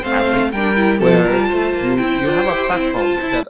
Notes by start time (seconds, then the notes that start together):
0.00 A3 C4 C5 F5
0.51 G3 D4 A#4 G5
0.75 E4
0.98 F3 F4 A4 A5
1.23 G3 A#4
1.48 A3 C5
1.73 A#3
1.96 C4 E4 G5
2.25 D4 F4
2.45 E4 G4
2.73 C4 E4
2.94 F4 A5
3.20 E4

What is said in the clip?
fabric, where you you have a platform that